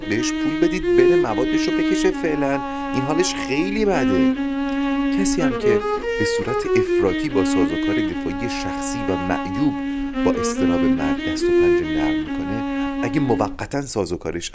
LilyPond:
\new Staff \with { instrumentName = "viola" } { \time 4/4 \tempo 4 = 142 dis'2 f'4 dis'4~ | dis'4 cis'2.~ | cis'4~ cis'16 c'4 cis'4.~ cis'16~ | cis'8. c'16 ais16 gis8 gis'8 ais'4 gis'8 fis'16~ |
fis'16 f'8 dis'8 cis'4 dis'4 cis'8.~ | cis'1 | c'8 ais8 c'4 cis'8 dis'8 f'4 | dis'4 cis'2. | }